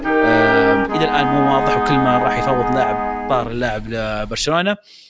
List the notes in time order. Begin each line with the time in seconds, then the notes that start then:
0.00 D#3 D#4 G4 A#4
0.45 C#4
0.87 G#3 B3 D#4 G#4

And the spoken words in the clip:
آه إلى الآن مو واضح وكل ما راح يفوض لاعب طار اللاعب لبرشلونة.